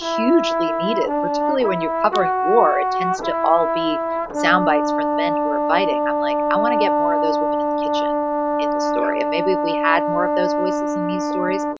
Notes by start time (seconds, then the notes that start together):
0.00 E4
1.06 D4
1.62 E4
2.12 F#4
3.21 E4
4.29 D4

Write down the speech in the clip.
hugely needed particularly when you're covering war it tends to all be sound bites from the men who are fighting. I'm like i want to get more of those women in the kitchen in this story and maybe if we had more of those voices in these stories